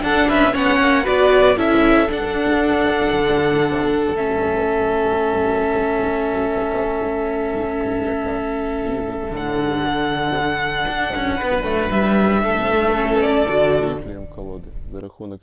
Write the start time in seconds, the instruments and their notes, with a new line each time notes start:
0.00 viola D4, cello D4, violin A4 F#5
0.28 cello C#4, violin B4 E5
0.52 cello B3, viola C#4, violin C#5 F#5
0.80 cello A#3
1.03 cello B3, viola F#4, violin B4 D5
1.56 cello C#4, viola E4, violin A4 E5
2.08 viola D4, cello D4, violin F#5
3.11 cello D3
4.14 cello A3, viola C#4, violin E5
9.30 cello D3, viola D4, violin F#5
10.87 cello D4
11.15 cello C#4
11.36 cello B3, violin B4
11.63 cello A3
11.90 cello G3, violin E5
12.42 cello A3, violin A4
12.94 viola C#4
13.21 violin D5
13.48 cello D3, viola F#4